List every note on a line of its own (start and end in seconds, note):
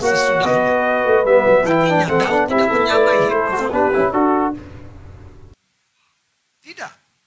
0.00 0.41 A#3
0.00 1.25 F#4
0.00 0.44 C#5
0.00 0.44 F#5
0.43 1.04 B3
0.43 2.07 B4
0.43 1.25 D#5
1.04 1.25 A3
1.25 1.45 G3
1.25 1.66 B3
1.25 1.66 E5
1.46 1.64 F#3
1.64 2.05 E3
1.64 1.89 E4
1.64 2.07 G5
1.89 2.08 D4
2.07 2.28 A3
2.07 2.28 C4
2.07 2.48 A4
2.07 2.49 F#5
2.28 2.47 B3
2.28 2.49 D4
2.47 2.68 C4
2.47 3.51 E4
2.47 2.69 G4
2.47 2.89 E5
2.69 2.91 B3
2.69 2.89 A4
2.89 3.11 A3
2.89 3.30 B4
2.89 3.30 D5
3.11 3.30 G#3
3.30 3.72 A3
3.30 3.72 A4
3.30 3.71 C5
3.51 3.58 F#4
3.58 3.69 C4
3.71 3.92 B3
3.71 3.92 D4
3.71 4.12 G4
3.71 4.12 B4
3.92 4.12 C#4
3.92 4.13 E4
4.12 4.53 D4
4.12 4.54 F#4
4.12 4.53 A4